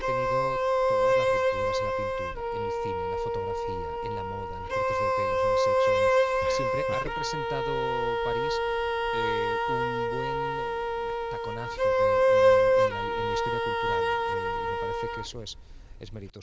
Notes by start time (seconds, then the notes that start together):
0.00 C5
2.35 A#4
4.70 C5
7.06 A#4
11.77 C5
12.90 A#4